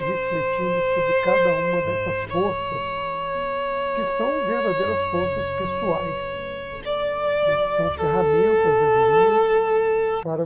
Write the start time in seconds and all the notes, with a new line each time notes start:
0.00 C5
2.29 C#5
6.85 D5
7.97 A4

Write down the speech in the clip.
refletindo sobre cada uma dessas forças que são verdadeiras forças pessoais e que são ferramentas, eu diria, para